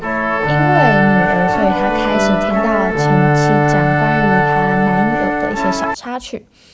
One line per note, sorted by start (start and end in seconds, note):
0.00 0.43 A3
0.00 0.41 E4
0.00 1.67 A4
0.00 0.45 C#5
0.41 1.24 D3
0.41 2.50 D4
0.41 2.09 F#5
1.24 1.45 D4
1.50 1.70 C#4
1.69 1.87 B3
1.69 2.53 B4
1.87 2.08 A3
2.09 2.51 G3
2.09 2.92 E5
2.51 2.93 A3
2.51 2.94 C#4
2.51 5.94 A4
2.94 5.12 D3
2.94 5.55 D4
2.94 5.52 F#5
5.12 5.52 D4
5.52 5.94 C#4
5.52 5.94 E4
5.52 5.73 A5
5.78 5.86 G#5
5.86 5.94 A5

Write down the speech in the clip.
因为女儿，所以他开始听到前妻讲关于她男友的一些小插曲。